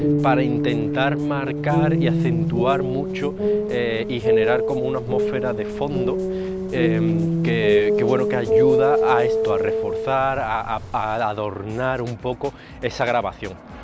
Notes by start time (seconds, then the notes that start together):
0.00 D3
1.69 E3
2.53 F#3
3.38 G#3
4.22 A3
5.08 G#3
5.91 F#3
6.75 E3
7.61 G#3
8.46 A3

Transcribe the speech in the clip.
para intentar marcar y acentuar mucho eh, y generar como una atmósfera de fondo em, que, bueno, que ayuda a esto, a reforzar, a, adornar un poco esa grabación.